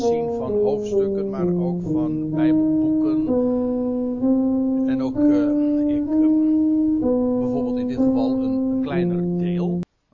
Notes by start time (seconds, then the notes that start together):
0.00 A#3
0.46 G#3
0.90 G3
1.37 F3
1.85 D#3
2.32 D#4
3.27 B3
4.20 C4
5.14 D4
6.06 D#4
7.01 B3
7.96 C4
8.91 F3